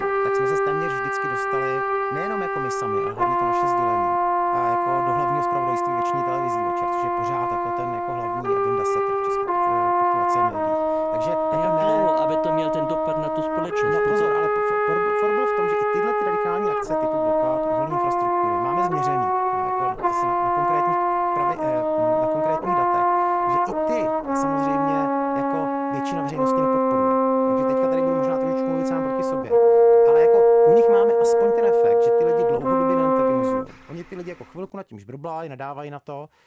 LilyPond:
\new Staff \with { instrumentName = "trombone" } { \time 4/4 \tempo 4 = 57 g'2. f'4~ | f'1 | g'4 f'4 dis'2~ | dis'4 gis'2. |
dis'4 f'4 fis'4 f'4~ | f'8 dis'4 f'4 dis'8 cis'4~ | cis'4 c'2. | ais2. c'4 | }